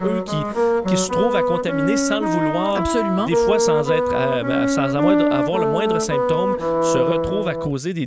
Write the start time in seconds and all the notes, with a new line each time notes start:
0.00 F#3
0.26 G#3
0.54 A#3
0.84 F#3
1.08 B3
1.66 C#4
2.20 D#4
2.73 E4
3.30 A#3
3.84 B3
4.40 C#4
4.96 D4
5.51 A3
6.08 B3
6.58 E3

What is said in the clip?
eux qui, qui se trouvent à contaminer sans le vouloir. Absolument. Des fois, sans être, euh, sans avoir le moindre symptôme, se retrouvent à causer des